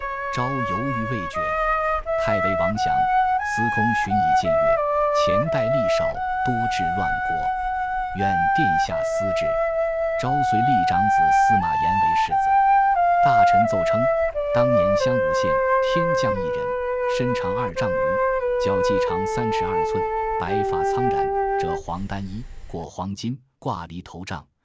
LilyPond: \new Staff \with { instrumentName = "flute" } { \time 4/4 \tempo 4 = 88 cis''2 dis''4 e''4 | fis''4 gis''4 fis''8 e''8 d''4 | e''4 fis''2. | g''4 e''2 fis''4 |
g''4 a''4 g''4 f''4 | e''4 d''4 c''2 | b'2 c''4 b'4 | a'2 g'2 | }